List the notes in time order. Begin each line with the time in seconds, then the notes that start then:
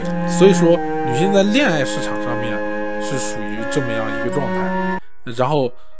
0.00 F3 D#4 C5 G#5
0.70 D#3 A#4 G5
1.42 G#3 C5 G#5
3.54 C#4 F4 C#5
4.28 F#3 F#4 A#5
4.63 F4